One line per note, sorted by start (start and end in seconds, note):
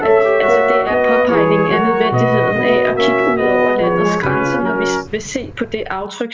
0.00 0.45 A3
0.00 0.21 A4
0.00 0.86 C#5
0.00 0.86 E5
0.24 0.42 G4
0.42 0.88 A#3
0.42 1.26 F#4
0.86 1.28 B3
0.86 1.71 B4
0.86 1.28 D#5
1.28 1.70 E3
1.28 1.71 G#4
1.28 2.12 C#5
1.71 2.11 F#3
1.71 2.55 F#4
1.71 2.12 A#4
2.11 2.53 B2
2.11 2.53 B4
2.11 2.96 D#5
2.53 2.95 B3
2.53 2.97 B3
2.53 3.78 F#4
2.95 3.37 A#3
2.95 3.37 C#4
2.95 3.37 E5
3.37 3.99 B3
3.37 3.78 B3
3.37 3.78 D#5
3.78 4.20 F3
3.78 4.23 G#4
3.78 4.21 C#5
4.01 4.22 G#3
4.21 4.61 C#3
4.21 5.06 C#4
4.21 4.43 F#4
4.21 4.63 B4
4.43 4.64 F4
4.61 5.03 F#3
4.61 5.06 F#4
4.61 5.06 A#4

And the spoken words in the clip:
at altså, det er påpegning af nødvendigheden af at kigge ud over landets grænser, når vi vil se på det aftryk,